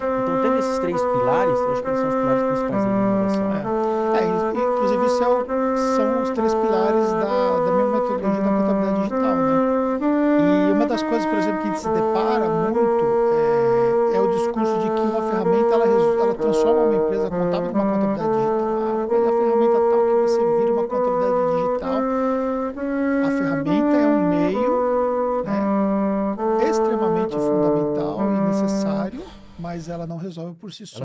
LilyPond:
\new Staff \with { instrumentName = "bassoon" } { \time 4/4 \tempo 4 = 66 c'4 b4 c'4 g4 | a4 b4 c'4 a4 | b4 g4 c'4 d'4 | dis'4 a4 ais2 |
a4 ais4 dis4 f8 g8 | a4 ais2 b4 | c'4 cis'4 d'4 b4 | g4 a4 d4 g4 | }